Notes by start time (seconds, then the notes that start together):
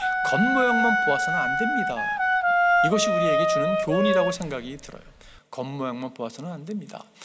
0.00 F#5
1.94 G#5
2.17 F#5
2.42 F5
2.90 D#5
3.87 C#5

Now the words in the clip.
겉모양만 보아서는 안 됩니다. 이것이 우리에게 주는 교훈이라고 생각이 들어요. 겉모양만 보아서는 안 됩니다.